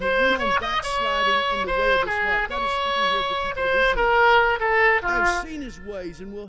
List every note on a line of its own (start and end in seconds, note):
0.00 0.39 C5
0.39 0.60 C#5
0.61 0.82 D#5
0.83 1.67 C#5
1.67 2.06 C5
2.06 2.48 G#4
2.50 3.55 C#5
3.56 3.96 C5
3.96 4.59 A#4
4.59 5.01 A4
5.02 5.44 F4